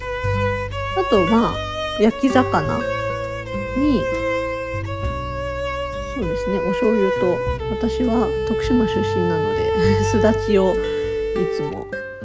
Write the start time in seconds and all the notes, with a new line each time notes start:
0.00 B4
0.71 C#5
1.37 D#5
2.09 C#5
3.45 C5
4.85 C#5
6.21 B4
7.58 A4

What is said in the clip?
あとまあ焼き魚にそうですねお醤油と私は徳島出身なので すだちをいつも